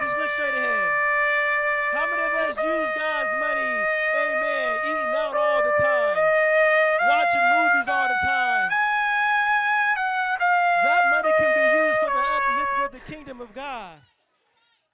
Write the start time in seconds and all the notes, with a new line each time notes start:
0.00 D5
2.56 D#5
5.32 D5
6.15 D#5
6.98 F5
7.86 F#5
8.69 G#5
9.96 F#5
10.39 F5
11.23 D#5
12.07 C#5